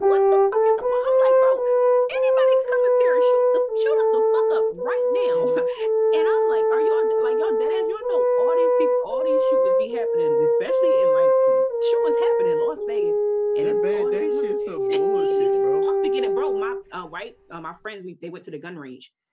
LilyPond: \new Staff \with { instrumentName = "horn" } { \time 4/4 \tempo 4 = 114 g'4 a'8 b'8 c''4 b'4 | c''4 b'2 a'4~ | a'4 b'2 a'4~ | a'2.~ a'16 b'8.~ |
b'4~ b'16 c''4. ais'4~ ais'16~ | ais'16 c''2 ais'4.~ ais'16~ | ais'16 gis'2.~ gis'8. | g'1 | }